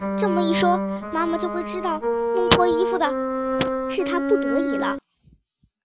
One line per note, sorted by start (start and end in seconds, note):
0.00 1.00 G3
1.00 2.00 G#3
2.00 3.00 A#3
3.01 3.97 C4
3.97 4.97 C#4